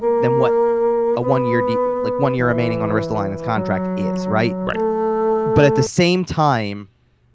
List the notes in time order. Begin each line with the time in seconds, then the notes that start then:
0.00 A#3
1.21 B3
2.37 E3
3.54 F#3
4.72 A3